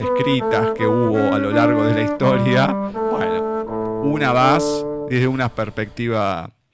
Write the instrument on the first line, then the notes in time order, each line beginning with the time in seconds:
bassoon
0.00 B3
0.38 A3
0.78 B3
1.11 C#4
1.50 D4
2.19 G3
2.93 A3
3.65 A2
4.38 D3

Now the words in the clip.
escritas que hubo a lo largo de la historia. Bueno, una más desde una perspectiva